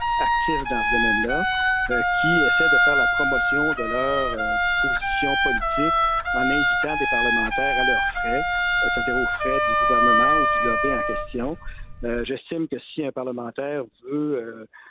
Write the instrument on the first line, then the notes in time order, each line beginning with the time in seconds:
oboe
0.00 A#5
0.64 G#5
1.28 F#5
1.89 F5
3.76 D#5
4.37 F5
5.01 G5
5.60 E5
6.24 F5
6.87 G#5
7.50 G5
8.14 F5
9.39 D5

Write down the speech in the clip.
actifs dans ce domaine-là, euh, qui essaient de faire la promotion de leur euh, position politique en invitant des parlementaires à leurs frais, euh, c'est-à-dire aux frais du gouvernement ou du lobby en question. Euh, J'estime que si un parlementaire veut